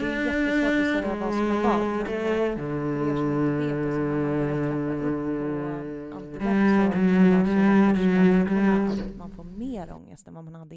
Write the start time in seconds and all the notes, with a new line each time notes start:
0.00 D4
1.03 G#3
2.06 A3
2.56 D3
6.39 G3
6.94 F#3
7.45 G3
7.94 F#3
8.46 G3